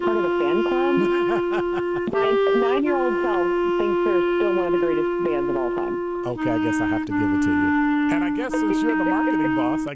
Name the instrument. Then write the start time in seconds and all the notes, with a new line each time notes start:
clarinet
0.00 F4
2.11 G4
2.82 F4
6.34 D#4
7.07 D4
8.47 D#4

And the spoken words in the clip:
part of a fan club, my nine-year-old self thinks they're still one of the greatest bands of all time. Okay, I guess I have to give it to you. And I guess since you're the marketing boss, I